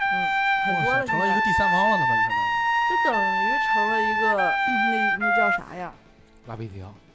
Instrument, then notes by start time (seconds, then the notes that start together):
trumpet
0.00 G5
1.07 A5
2.29 A#5
3.12 A5
4.37 G5
5.20 F5